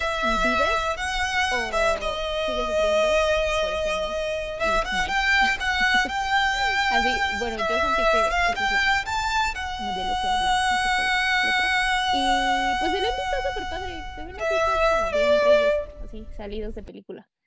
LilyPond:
\new Staff \with { instrumentName = "violin" } { \time 4/4 \tempo 4 = 121 e''2 fis''4. e''8 | dis''1~ | dis''4~ dis''16 e''8 fis''8 g''4 fis''8.~ | fis''16 g''2. e''8.~ |
e''8. f''8 g''4 a''4 fis''8.~ | fis''1~ | fis''1~ | fis''4 e''4. d''4. | }